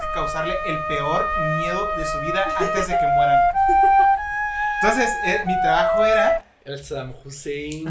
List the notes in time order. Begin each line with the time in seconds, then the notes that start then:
0.00 D#5
2.88 F5
3.53 G5
4.16 G#5
5.44 F#5
5.74 E5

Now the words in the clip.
que causarle el peor miedo de su vida antes de que mueran. Entonces, eh, mi trabajo era El Saddam Hussein.